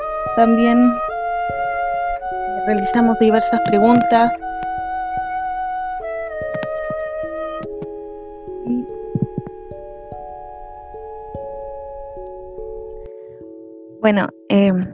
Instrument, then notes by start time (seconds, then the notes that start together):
flute
0.00 D#5
1.09 F5
2.18 F#5
3.27 F5
4.39 F#5
6.01 E5
6.28 D#5
7.64 G#5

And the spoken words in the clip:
también eh, realizamos diversas preguntas Bueno, eh,